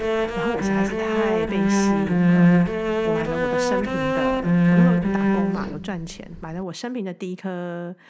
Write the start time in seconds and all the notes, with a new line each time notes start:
0.00 A3
0.28 A#3
0.60 G3
0.90 A3
1.48 G3
2.09 F3
2.66 A3
3.25 B3
3.84 C4
4.43 F3
5.03 G3